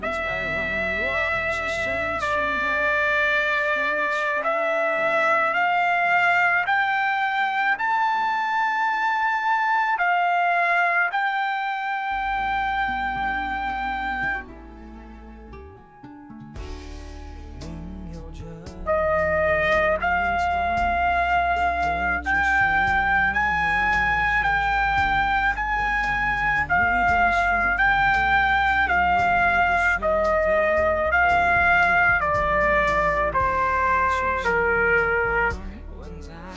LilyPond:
\new Staff \with { instrumentName = "trumpet" } { \time 4/4 \tempo 4 = 54 e''2 d''2 | e''4 f''4 g''4 a''4~ | a''4 f''4 g''2~ | g''4 gis''2.~ |
gis''4 dis''4 f''2 | g''4 gis''4 g''4 gis''4 | f''4 g''4 f''4 dis''4 | f''4 d''4 c''4 ais'4 | }